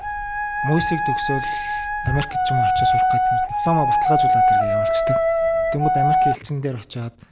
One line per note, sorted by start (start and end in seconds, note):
0.00 2.30 G#5
2.30 3.45 F#5
3.47 4.03 G#5
4.03 4.60 F#5
4.60 5.76 E5
5.76 6.34 F#5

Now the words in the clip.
Мөсийг төгсөөл Америкт ч юм уу очиж сурах гэдэг диплома баталгаажуулаад тэргээ явуулцдаг. Тэнгүүд Америкийн элчин дээр очиод